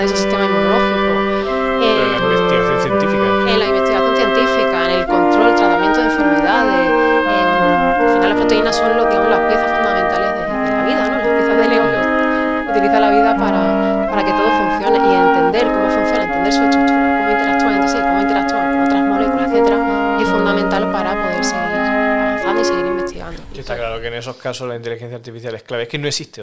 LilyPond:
<<
  \new Staff \with { instrumentName = "flute" } { \time 4/4 \tempo 4 = 83 d''2 e''8 d''4.~ | d''4 e''2 f''4 | g''2 f''4. dis''8~ | dis''1~ |
dis''4. f''4 e''4 gis''8~ | gis''8 g''4 dis''4 f''4.~ | f''1 | dis''4. cis''8 dis''4 cis''4 | }
  \new Staff \with { instrumentName = "oboe" } { \time 4/4 b'2 c''2 | b'4 c''2 ais'4~ | ais'4 c''2~ c''8 ais'8 | gis'8 g'2 gis'4.~ |
gis'2~ gis'8 ais'4 c''8~ | c''8 ais'4 gis'2~ gis'8~ | gis'2. ais'4~ | ais'4 gis'2. | }
  \new Staff \with { instrumentName = "clarinet" } { \time 4/4 g'2. a'4 | g'2. f'4 | dis'2~ dis'8 d'16 c'16 d'4 | ais2~ ais8 c'4 cis'8~ |
cis'8 dis'4 cis'2 dis'8~ | dis'8 cis'4 dis'4 cis'4.~ | cis'1~ | cis'4. c'16 ais16 c'4 f'4 | }
  \new Staff \with { instrumentName = "bassoon" } { \time 4/4 g2 c'4 f4 | g4 c'2 d'4 | dis'8 d'8 c'8 ais8 gis8 f8 ais8 ais,8 | dis2~ dis8 gis4 ais8~ |
ais8 c'4 cis'4 g4 gis8~ | gis8 ais4 c'4 cis'4.~ | cis'8 cis4 cis'4 c'8 ais8 gis8 | fis4 gis2 cis4 | }
>>